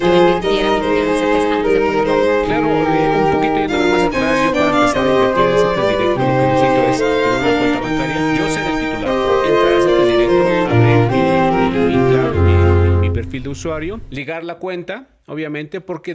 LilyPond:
<<
  \new Staff \with { instrumentName = "violin" } { \time 4/4 \tempo 4 = 146 c''4 dis''4 c''2 | ais'4 c''4 ais'2~ | ais'4 f''4 gis''4 g''8 f''8 | dis''4 d''2 c''4~ |
c''4 f''2 g''4~ | g''2 dis''2 | d''4 c''4 ais'4 c''4 | ais'8 gis'8 g'4 f'2 | }
  \new Staff \with { instrumentName = "flute" } { \time 4/4 gis'4 ais'4. gis'4. | ais'4. gis'4. g'4~ | g'4 ais'4 c''4 d''4 | c''2 b'4 g'4~ |
g'4 c''4 ais'2~ | ais'2 c''2~ | c''8 ais'4 a'8 f'4 g'4~ | g'8 f'4 e'8 c'2 | }
  \new Staff \with { instrumentName = "viola" } { \time 4/4 f'4 dis'2.~ | dis'1~ | dis'4 f'4 dis'4 d'4 | g'4 gis'4 g'8 f'8 dis'4~ |
dis'2 d'4 dis'4~ | dis'2 g'4 f'4~ | f'4. dis'8 d'4 c'4~ | c'4.~ c'16 ais16 gis2 | }
  \new Staff \with { instrumentName = "tuba" } { \time 4/4 f4 g4 gis2 | g4 gis4 dis2 | dis'4 d'4 c'4 b4 | c'4 f4 g4 c4 |
c'8 ais8 a4 ais4 dis4~ | dis4 dis'4 c'8 ais8 a4 | ais4 f4 ais,4 e4 | f4 c4 f,2 | }
>>